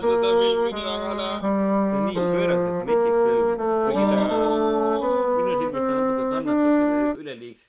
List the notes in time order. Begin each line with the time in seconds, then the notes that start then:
0.01 A#3
0.70 G#3
1.41 G3
2.14 F3
2.86 A#3
3.57 A3
3.94 G3
4.28 A3
4.99 B3
5.72 C4
6.44 D4